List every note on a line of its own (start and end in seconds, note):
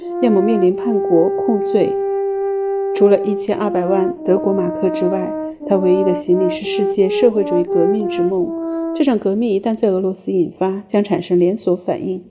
0.00 0.70 F4
0.70 3.49 G4
3.52 4.15 F4
4.15 5.55 D#4
5.59 6.25 D4
6.25 6.60 D#4
6.62 6.97 G4
6.98 7.33 G#4
7.34 7.66 D4
7.66 7.99 G4
7.99 8.33 F4
8.37 9.07 E4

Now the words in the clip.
要么面临叛国控罪。除了一千二百万德国马克之外，他唯一的行李是世界社会主义革命之梦。这场革命一旦在俄罗斯引发，将产生连锁反应。